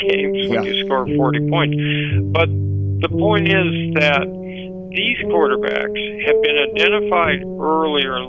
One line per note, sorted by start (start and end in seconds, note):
0.00 1.03 G3
1.06 2.10 D3
2.10 3.10 G2
3.10 4.13 E3
4.13 5.17 F#3
5.21 6.23 G#3
6.23 6.72 A3
6.72 7.24 G#3
7.24 8.28 F#3